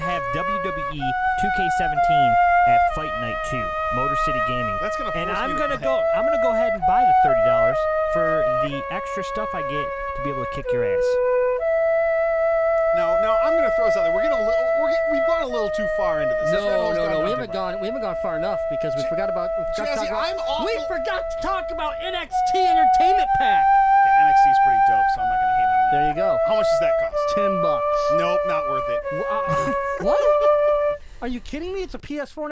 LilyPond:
\new Staff \with { instrumentName = "flute" } { \time 4/4 \tempo 4 = 62 cis''4 fis''4 f''4 dis''4~ | dis''2 e''4 fis''8 e''8 | dis''4 cis''2 b'4 | e''1 |
dis''2 e''2~ | e''2. fis''4 | g''2 fis''4 e''4 | d''2 cis''4 d''4 | }